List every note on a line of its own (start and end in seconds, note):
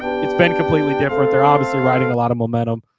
0.00 1.08 B3
0.00 1.05 D4
0.00 1.08 G4
0.00 1.07 G5
1.05 2.14 A3
1.05 2.12 C4
1.05 2.14 A4
1.05 2.14 F5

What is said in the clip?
it's been completely different they're obviously riding a lot of momentum